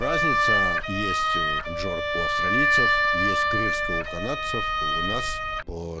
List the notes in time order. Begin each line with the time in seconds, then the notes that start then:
0.00 D5
0.82 D#5
1.64 D5
4.05 D#5